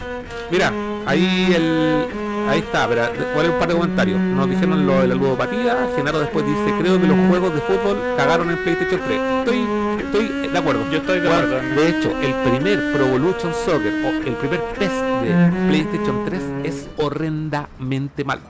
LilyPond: \new Staff \with { instrumentName = "cello" } { \time 4/4 \tempo 4 = 114 b8 ais8 gis4 fis4 b4 | gis4 ais4 b4 fis4~ | fis2 b4. ais8 | gis4 fis4 ais4 b4 |
fis'4 c'4 gis4 cis'4~ | cis'4 d'4 dis'4 c'4 | d'4 ais4 dis'4 ais4 | c'4 f8 fis8 gis4 cis4 | }